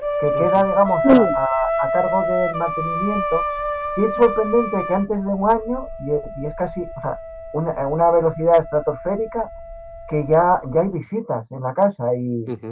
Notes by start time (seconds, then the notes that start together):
0.00 D5
0.84 E5
2.53 D5
5.06 E5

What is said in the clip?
que queda, digamos, a, cargo del mantenimiento. Sí es sorprendente que antes de un año, y, es casi, o sea, una, una velocidad estratosférica, que ya, ya hay visitas en la casa y,